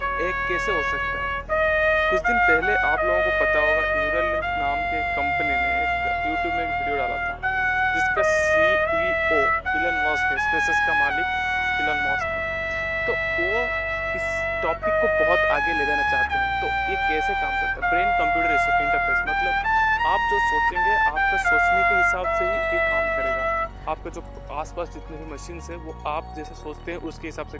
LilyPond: \new Staff \with { instrumentName = "trumpet" } { \time 4/4 \tempo 4 = 81 cis''2 dis''4 f''8 fis''8 | dis''2 f''2~ | f''2 fis''4 dis''4 | e''4 fis''4 gis''4 fis''4~ |
fis''8 e''2.~ e''8 | dis''4 gis''4 g''2 | f''2 g''8 a''8 ais''4 | a''8 g''8 f''4 e''2 | }